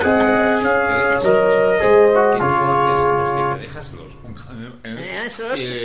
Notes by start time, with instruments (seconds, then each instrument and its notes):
0.00 tuba C4, trombone G#4, horn D#5, trumpet F#5
0.61 tuba C#4, horn C#5, trumpet F5
1.22 tuba F#3, trombone A#4, trumpet D#5
1.80 tuba G#3, trombone G#4, horn C5
2.15 trombone F#4
2.40 tuba C#3, trombone F4, horn G#4, trumpet C#5